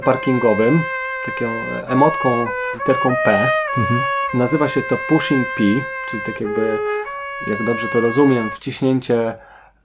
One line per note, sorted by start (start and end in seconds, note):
0.02 1.85 C5
1.86 2.45 C#5
2.45 2.76 B4
2.78 3.08 C#5
3.08 3.67 D#5
3.67 4.28 C#5
4.28 6.42 C5
6.43 7.04 G#4
7.04 8.57 C#5